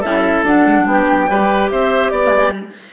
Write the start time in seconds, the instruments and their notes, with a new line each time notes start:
0.00 bassoon C#4, clarinet E4, oboe A4, flute E5
0.43 bassoon D4, clarinet D4, flute F#5
0.86 bassoon B3, oboe G4, flute G5
1.28 bassoon G3, clarinet G4, oboe B4
1.70 bassoon C4, oboe C5, flute E5
2.09 bassoon B3, flute D5, oboe D5